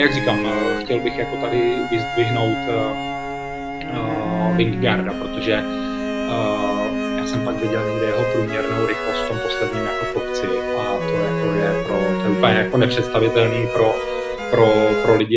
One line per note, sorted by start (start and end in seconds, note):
0.00 0.85 G#3
0.00 0.85 D#4
0.00 0.86 C5
0.00 0.44 G#5
0.44 0.87 F#5
0.86 3.81 C#3
0.86 5.08 C#4
0.86 7.62 G#4
0.86 5.09 F5
3.81 4.23 D#3
4.24 4.66 F3
4.67 5.09 F#3
5.08 8.46 G#3
5.08 7.60 C4
5.08 8.47 D#5
7.60 9.29 G#4
7.60 8.47 C5
8.46 8.88 C#4
8.46 10.13 C#5
8.46 9.31 E5
8.91 9.32 B3
9.31 10.14 A#3
9.31 11.00 F#4
9.31 9.72 F#5
9.72 10.14 E5
10.13 10.98 B3
10.13 11.82 B4
10.13 10.99 D#5
10.98 11.83 E3
10.98 11.84 G#4
10.98 12.68 C#5
11.85 12.68 F#3
11.85 14.37 F#4
11.85 12.71 A#4
12.68 13.53 B3
12.68 15.20 B4
12.68 14.37 D#5
13.55 14.37 A#3
14.37 15.20 G#3
14.37 15.20 G#4
14.37 15.20 F5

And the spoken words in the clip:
jak říkám, eh, chtěl bych jako tady vyzdvihnout uh, uh, Winggarda, protože já jsem pak viděl někde jeho průměrnou rychlost v tom posledním jako kopci a to jako je pro, to je úplně jako nepředstavitelný pro, pro, pro lidi